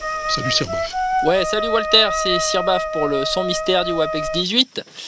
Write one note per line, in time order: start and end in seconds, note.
0.00 0.65 D#5
0.66 0.88 E5
0.90 1.33 F#5
1.33 4.44 D#5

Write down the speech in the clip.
Salut Sirbaf. Ouais, salut Walter, c'est Sirbaf pour le son mystère du WAPEX 18.